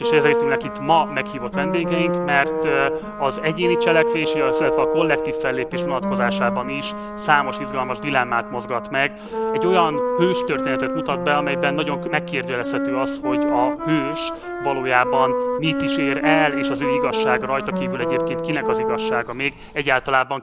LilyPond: \new Staff \with { instrumentName = "bassoon" } { \time 4/4 \tempo 4 = 100 ais4 gis4. fis8 f4 | dis4 gis4 ais4 dis4~ | dis4. f8 g4 gis4~ | gis2.~ gis8 a8~ |
a8 b4 c'4 f4.~ | f4 cis'4 d'4 e'4 | f'4 b4 cis'4 d'8 cis'8 | b8 a8 gis8 fis8 e4 a4 | }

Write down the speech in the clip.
és ezért ülnek itt ma meghívott vendégeink, mert az egyéni cselekvés, illetve a kollektív fellépés vonatkozásában is számos izgalmas dilemmát mozgat meg. Egy olyan hős történetet mutat be, amelyben nagyon megkérdőjelezhető az, hogy a hős valójában mit is ér el, és az ő igazsága rajta kívül egyébként kinek az igazsága még egyáltalában